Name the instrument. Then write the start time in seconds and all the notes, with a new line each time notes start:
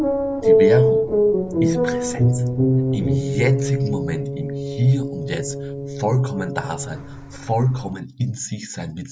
tuba
0.00 C#4
0.42 A3
1.10 G#3
1.31 F#3
1.53 E3
1.74 B3
2.18 B2
2.57 C3
3.03 C#3